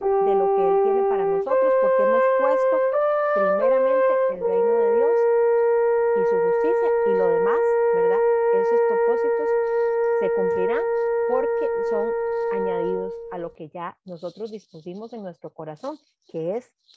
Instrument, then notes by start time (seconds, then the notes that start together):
horn
0.01 G4
1.47 C5
2.93 D5
3.61 C5
4.41 A#4